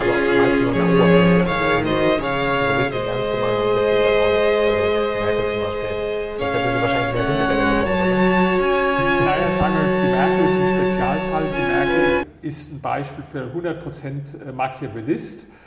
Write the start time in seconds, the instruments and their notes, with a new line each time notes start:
0.00 cello C#4, viola C#4, violin F4 G#4
0.72 cello F3, violin G#4 C#5
1.45 cello D#3, viola G#4, violin C#5 F5
1.84 viola F#4, violin C5 D#5
2.18 cello C#3, viola G#4, violin C#5 F5
2.91 cello G#3, violin C5 D#5
6.38 cello C#4, violin C#5 F5
7.15 cello A3, viola C#4, violin F#5
7.49 cello G#3
7.85 cello F#3, viola F#4, violin A5
8.58 cello C#4, violin G#5
8.98 viola F4
9.33 cello F#3, viola F#4, violin A5
11.50 cello C#4, viola F4, violin G#5
11.87 violin B4